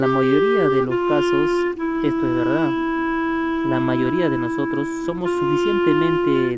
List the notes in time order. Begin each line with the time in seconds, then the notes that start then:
0.00 G4
0.87 F4
1.76 E4
5.22 F4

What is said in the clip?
la mayoría de los casos esto es verdad. La mayoría de nosotros somos suficientemente